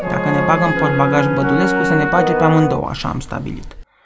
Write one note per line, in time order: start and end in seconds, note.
0.00 1.39 F3
0.00 0.71 G#3
0.00 1.40 G#4
0.00 0.71 C#5
0.72 2.12 C#4
0.72 1.42 B4
1.39 2.10 F#3
1.39 2.82 F#4
1.39 2.12 A#4
2.12 2.84 D#3
2.12 2.82 B3
2.12 2.83 B4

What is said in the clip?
Dacă ne bagă în portbagaj Bădulescu, să ne bage pe amândouă, așa am stabilit.